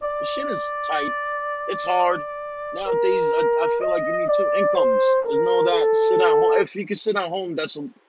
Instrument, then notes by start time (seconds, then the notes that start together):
horn
0.01 D5
2.86 A#4
3.81 D#5
4.28 D5
4.74 C5
5.24 A#4
5.69 A4